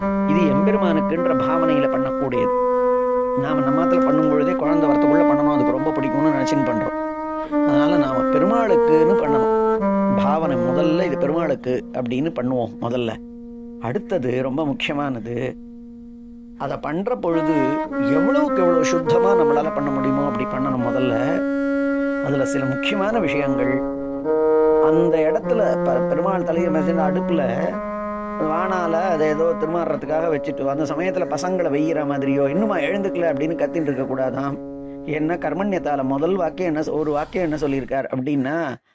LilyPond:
\new Staff \with { instrumentName = "bassoon" } { \time 4/4 \tempo 4 = 52 g4 c'4 b4 c'4 | d'4 dis'4. d'8 c'8 ais8 | a8 g8 f4 ais2~ | ais2. dis'8 cis'8 |
c'8 ais8 gis4 cis'2 | cis4 dis4 f4 fis4 | gis2 cis2~ | cis1 | }